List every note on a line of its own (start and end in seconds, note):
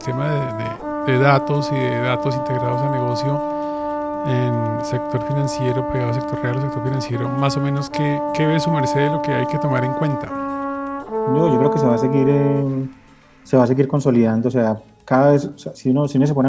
0.00 0.79 E4
0.81 7.11 D4
7.11 7.89 C#4
7.89 10.26 D4
10.26 11.05 C#4
11.08 12.66 A3